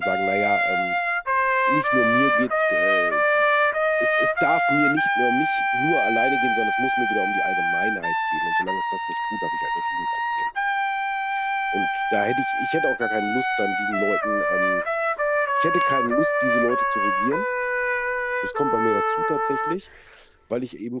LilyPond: \new Staff \with { instrumentName = "trumpet" } { \time 4/4 \tempo 4 = 97 f''2 c''4 d''4 | dis''4 d''4 dis''4 f''4 | g''1~ | g''4 a''4 ais''2~ |
ais''4 g''2.~ | g''4 fis''4. e''8 d''4 | e''8 d''8 cis''4 d''4 cis''4 | b'2 a'2 | }